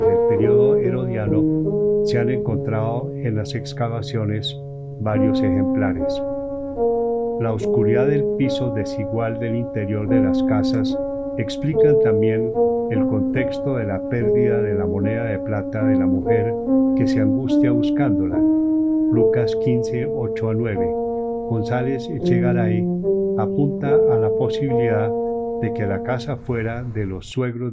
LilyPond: \new Staff \with { instrumentName = "tuba" } { \time 4/4 \tempo 4 = 73 ais8 gis8 fis8 dis8 gis4 cis4~ | cis2~ cis16 c'4 cis'8.~ | cis'16 ais4 gis4 cis'4.~ cis'16~ | cis'16 c'4 cis'4 a4 ais8 c'16~ |
c'16 cis'4 gis4 cis'4 c'8 ais16~ | ais16 c'4 d'4 dis'4 a8.~ | a4~ a16 ais4.~ ais16 f4 | g4 a4 ais2 | }